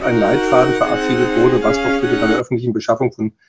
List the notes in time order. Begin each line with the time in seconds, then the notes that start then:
0.00 D#4 F#4 A#4 F#5
0.82 C4 D#4 G#4
1.60 C#4 F5
2.01 D#4 F#5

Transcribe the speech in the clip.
ein Leitfaden verabschiedet wurde, was doch bitte bei der öffentlichen Beschaffung von